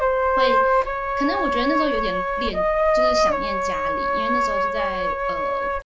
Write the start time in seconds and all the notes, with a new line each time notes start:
0.00 C5
0.84 C#5
2.52 D#5
3.31 C#5